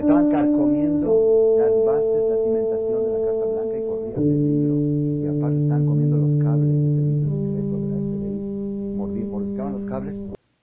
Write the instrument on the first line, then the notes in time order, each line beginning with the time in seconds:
tuba
0.00 D4
1.04 A3
4.16 D3
7.25 G3